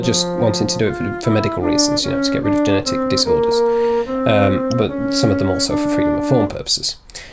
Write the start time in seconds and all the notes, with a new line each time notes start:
0.00 F3
0.85 F4
1.23 E4
1.60 D4
2.02 C#4
2.42 D4
2.85 C4
3.24 A#3
4.05 C4
4.86 C#4
5.68 D4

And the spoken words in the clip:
just wanting to do it for, for medical reasons, you know, to get rid of genetic disorders. Um, but some of them also for freedom of form purposes.